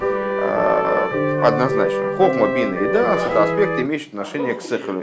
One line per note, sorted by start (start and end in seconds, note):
0.00 0.53 G3
0.00 0.53 G4
0.00 0.53 B4
0.00 2.19 D5
0.53 1.09 F#3
0.53 0.81 A4
0.53 1.10 A4
0.83 1.09 B4
1.09 1.66 D3
1.09 1.38 G4
1.09 1.64 C5
1.38 1.64 F#4
1.64 2.21 G3
1.64 3.29 G4
1.64 2.16 B4
2.16 2.76 C4
2.16 2.71 C5
2.16 2.74 E5
2.73 3.01 G3
2.73 3.83 B4
2.73 3.29 D5
3.01 3.29 F3
3.29 3.86 E3
3.29 3.85 G#4
3.29 3.56 E5
3.57 3.84 D5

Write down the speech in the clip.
Э, Однозначно. Хохма, бина и дас– это аспекты, имеющие отношение к сехелю.